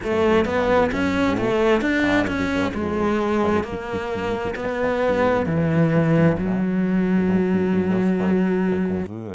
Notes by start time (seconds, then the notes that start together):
0.03 A3
0.45 B3
0.92 C#4
1.37 A3
1.81 D4
2.27 C#4
2.74 G#3
3.63 A#3
4.55 B3
5.45 E3
6.37 F#3